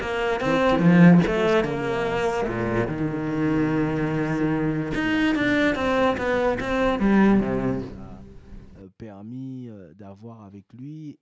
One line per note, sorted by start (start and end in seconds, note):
0.00 0.40 A#3
0.40 0.79 C4
0.79 1.20 F3
1.26 1.64 A3
1.64 2.46 A#3
2.47 2.87 A#2
2.87 4.92 D#3
4.94 5.35 D#4
5.35 5.75 D4
5.75 6.16 C4
6.17 6.58 B3
6.60 6.99 C4
6.99 7.40 G3
7.40 7.81 C3